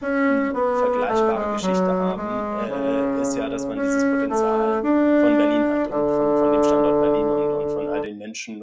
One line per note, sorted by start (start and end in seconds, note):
0.01 0.53 C#4
0.53 1.07 B3
1.08 1.34 A3
1.34 1.61 G#3
1.61 2.15 F#3
2.16 2.68 G#3
2.68 3.75 C#3
3.75 4.28 C#4
4.29 4.82 A3
4.82 5.89 D4
5.90 8.04 D3